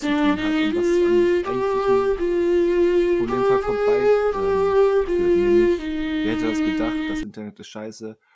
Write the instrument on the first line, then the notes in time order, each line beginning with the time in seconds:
viola
0.02 D4
0.37 D#4
0.71 F4
1.44 G4
2.19 F4
3.28 G4
3.62 G#4
4.32 G4
5.07 F4
5.78 D#4